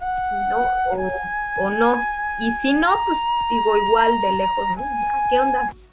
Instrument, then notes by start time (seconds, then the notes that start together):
flute
0.00 F#5
0.97 G#5
2.84 A#5
4.76 G#5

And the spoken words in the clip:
¿no? O, o no. Y si no, pues digo igual de lejos, ¿no? Ah, ¿Qué onda?